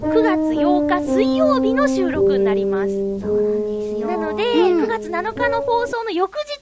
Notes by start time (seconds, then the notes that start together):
0.01 D#4
0.55 D4
1.06 C4
2.14 G3
3.21 G#3
5.36 C#4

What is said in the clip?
9月8日水曜 日の収録になります。そうなんですよ。なので、うん9月7日の放送の翌日